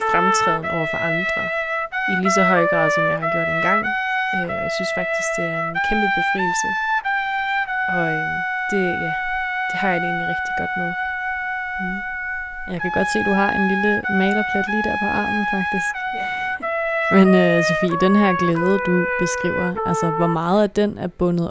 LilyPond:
\new Staff \with { instrumentName = "trumpet" } { \time 4/4 \tempo 4 = 94 a'4 e''2 fis''8 e''8 | d''4 e''4 fis''4 e''4~ | e''4 g''4 a''4 g''4 | fis''1~ |
fis''1 | gis''2 fis''4 gis''4~ | gis''4 fis''4 e''4 dis''4 | cis''4 b'2 a'4 | }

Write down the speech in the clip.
fremtræden over for andre, i lige så høj grad, som jeg har gjort engang. Øh, og jeg synes faktisk, det er en kæmpe befrielse. Og øh, det, ja, det har jeg det egentlig rigtig godt med. Mm. Jeg kan godt se, at du har en lille malerplet lige der på armen, faktisk. Ja. Men øh, Sofie, den her glæde, du beskriver, altså hvor meget af den er bundet